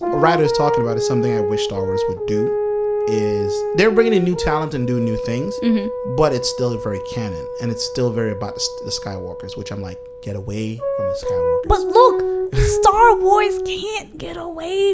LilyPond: \new Staff \with { instrumentName = "horn" } { \time 4/4 \tempo 4 = 139 f'4 ais'4 gis'2 | ais'4 gis'2.~ | gis'4 fis'4 ais'4 b'4~ | b'1~ |
b'1~ | b'1~ | b'4 cis''4 b'4 fis'4~ | fis'4 gis'4 fis'2 | }